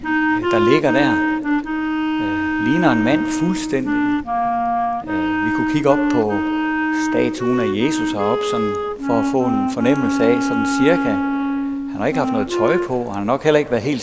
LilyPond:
\new Staff \with { instrumentName = "clarinet" } { \time 4/4 \tempo 4 = 149 dis'4 f'4 dis'4. d'8 | dis'1~ | dis'4. d'4 ais4.~ | ais8 dis'2 d'4 dis'8~ |
dis'2~ dis'16 fis'4 dis'8.~ | dis'16 gis'2 cis'4 c'8.~ | c'16 cis'2.~ cis'8.~ | cis'2 c'4 f'4 | }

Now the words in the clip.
øh, der ligger der. Ligner en mand fuldstændig. Vi kunne kigge op på statuen af Jesus heroppe, sådan for at få en fornemmelse af sådan cirka. Han har ikke haft noget tøj på, og han har nok heller ikke været helt